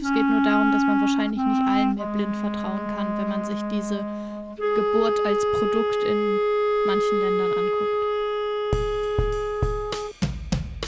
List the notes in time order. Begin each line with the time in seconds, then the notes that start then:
0.00 C#4
1.34 C4
1.95 G#3
4.57 G#4